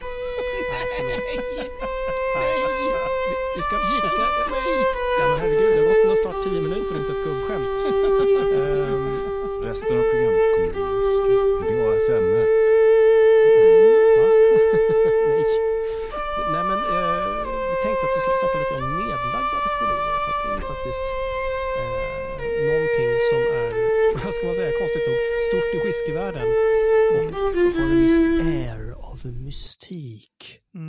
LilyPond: \new Staff \with { instrumentName = "viola" } { \time 4/4 \tempo 4 = 67 b'2 c''2 | d''4 c''8 b'8 a'4 g'4~ | g'2. a'4 | g'4 a'2.~ |
a'2 d''4. c''8~ | c''4 d''2 c''4~ | c''4 ais'4. a'8 ais'4~ | ais'4. a'4 g'16 f'16 e'4 | }